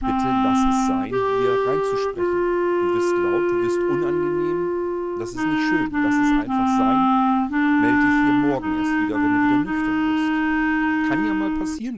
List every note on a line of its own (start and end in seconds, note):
0.01 1.08 C4
1.09 2.14 G4
2.14 5.34 F4
5.34 5.88 D#4
5.90 6.43 D4
6.46 7.50 C4
7.50 8.57 D4
8.59 9.11 D#4
9.11 9.64 D4
9.64 11.79 D#4